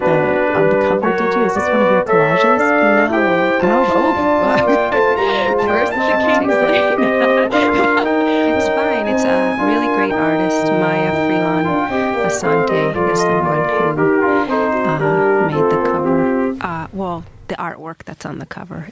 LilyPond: <<
  \new Staff \with { instrumentName = "trumpet" } { \time 4/4 \tempo 4 = 116 b'2 cis''4 d''4 | e''4 f''4 g''4 a''4~ | a''4 g''8 a''8 ais''8. a''16 g''8 a''8~ | a''8 g''4 dis''4 f''4 g''8~ |
g''4. gis''2 g''8~ | g''1 | f''8 dis''8 d''8 dis''8 d''4 ais'4 | c''4 ais'4 a'4 g'4 | }
  \new Staff \with { instrumentName = "horn" } { \time 4/4 fis'4 b'4 ais'4 b'4 | cis''4 d''4 c''2 | d''4. c''8 ais'8 c''8 d''8 dis''8~ | dis''8 d''4 c''4 ais'4.~ |
ais'4. c''4 ais'4.~ | ais'2. dis''8 d''8 | c''8 ais'8 a'4 ais'8 a'8 g'4 | a'8 fis'8 g'4 f'2 | }
  \new Staff \with { instrumentName = "trombone" } { \time 4/4 d'2 fis'2 | a'2 g'4 f'4~ | f'2.~ f'8 c'8 | f'8 g'2 f'4 dis'8~ |
dis'2~ dis'8 f'4 dis'8~ | dis'2~ dis'8 f'8 g'4 | c'4 f'2 g'8 f'8 | dis'4 d'4 c'2 | }
  \new Staff \with { instrumentName = "tuba" } { \time 4/4 b4 g4 fis4 b4 | a4 d'4 e'4 f'8 e'8 | d'8 c'8 ais8 a8 g8 gis8 ais8 c'8~ | c'8 b4 c'4 d'4 dis'8~ |
dis'8 cis'4 c'4 d'4 dis'8~ | dis'8 dis4 dis'4 d'8 c'8 ais8 | a8 g8 f4 ais4 dis'8 d'8 | c'4 g4 a8 ais8 c'4 | }
>>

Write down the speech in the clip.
The on the cover, did you? Is this one of your collages? No. No. Oh, actually. well, first the I could take Kingsley. now. It's fine. It's a really great artist. Maya Freelon Asante is the one who uh, made the cover. Uh, well, the artwork that's on the cover.